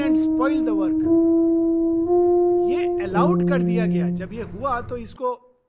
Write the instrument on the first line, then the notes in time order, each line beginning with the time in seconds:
tuba
0.00 D#4
1.04 E4
2.05 F4
3.13 F3